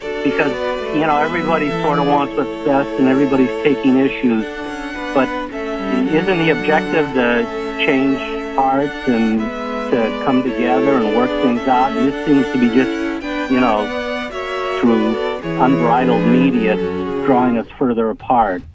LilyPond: <<
  \new Staff \with { instrumentName = "violin" } { \time 4/4 \tempo 4 = 109 d''2 e''4. d''8 | cis''1 | fis''2 e''4 fis''4~ | fis''4 e''2. |
fis''4 e''4 d''4 cis''4 | d''4 e''4 fis''2 | g''4 fis''4 e''4 d''4 | cis''4 b'4 a'4 gis'4 | }
  \new Staff \with { instrumentName = "violin" } { \time 4/4 a'4 b'2 a'8 gis'8 | a'1~ | a'4 b'4 a'2~ | a'1~ |
a'4 b'2 a'4~ | a'8 gis'8 a'2. | b'8 cis''8 d''4 cis''4 b'8 a'8 | gis'2~ gis'8 fis'4 f'8 | }
  \new Staff \with { instrumentName = "viola" } { \time 4/4 fis'2 b4 e'4~ | e'1 | d'2 cis'4 d'4~ | d'4 cis'2. |
d'4 b2 e'4 | d'4 cis'4 d'4 e'4 | d'8 cis'8 b4 fis'2 | e'4 d'4 cis'2 | }
  \new Staff \with { instrumentName = "cello" } { \time 4/4 d'8 cis'8 b8 a8 gis8 fis8 e4 | a1 | d'8 cis'8 b4 a8 g8 fis8 e8 | fis8 d8 a2. |
d'4 gis2 a4 | b4 a4 d'4 cis'4 | b2 ais4 b4 | e4 f4 fis8 fis,8 cis4 | }
>>